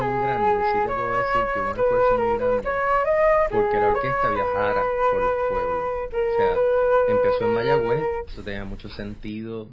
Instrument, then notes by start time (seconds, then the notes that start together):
flute
0.00 G#4
0.87 C#5
1.76 B4
2.17 A#4
2.39 B4
2.64 C#5
3.04 D#5
3.51 G#4
3.94 C#5
4.35 B4
6.12 A#4
6.54 B4
7.40 A#4